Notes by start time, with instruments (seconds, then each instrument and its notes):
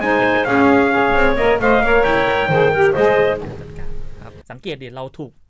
0.00 double bass G#3, saxophone D#4, clarinet C5, trumpet G#5
0.44 double bass C#4, saxophone C#4, clarinet G#4, trumpet F5
0.90 saxophone G#4, clarinet C#5
1.14 double bass C4
1.36 double bass A#3, saxophone A#4, trumpet D#5
1.59 double bass A3, saxophone C5, clarinet D#5, trumpet F5
1.81 double bass A#3, saxophone A#4, clarinet C#5
2.03 double bass E4, trumpet G5
2.48 double bass D#3, saxophone G#4, clarinet C5
2.73 saxophone G4, clarinet A#4
2.93 double bass G#3, saxophone G#4, clarinet C5, trumpet D#5